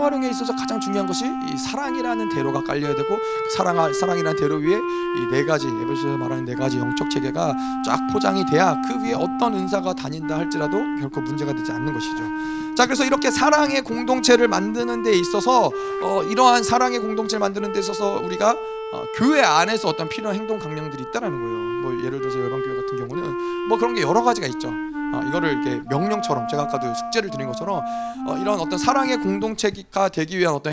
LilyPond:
\new Staff \with { instrumentName = "clarinet" } { \time 4/4 \tempo 4 = 65 c'2 e'4 a'4 | g'4 f'4 e'4 d'4 | c'2. d'4 | dis'2 d'4 dis'4 |
f'4 g'2 a'4~ | a'2. f'4 | g'4 f'4. dis'8 d'4 | ais4. a8 ais8 c'8 d'4 | }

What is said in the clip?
활용에 있어서 가장 중요한 것이 이 사랑이라는 대로가 깔려야 되고 사랑 사랑이라는 대로 위에 이네 가지 에베소에서 말하는 네 가지 영적 체계가 쫙 포장이 돼야 그 위에 어떤 은사가 다닌다 할지라도 결코 문제가 되지 않는 것이죠. 자, 그래서 이렇게 사랑의 공동체를 만드는 데 있어서 어, 이러한 사랑의 공동체를 만드는 데 있어서 우리가 어, 교회 안에서 어떤 필요한 행동 강령들이 있다라는 거예요. 뭐 예를 들어서 열방 교회 같은 경우는 뭐 그런 게 여러 가지가 있죠. 어, 이거를 이렇게 명령처럼 제가 아까도 숙제를 드린 것처럼 어, 이런 어떤 사랑의 공동체가 되기 위한 어떤